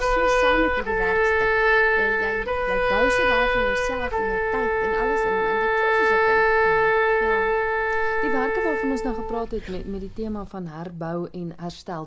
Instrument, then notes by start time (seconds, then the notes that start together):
oboe
0.00 B4
0.85 A4
2.46 B4
4.11 A4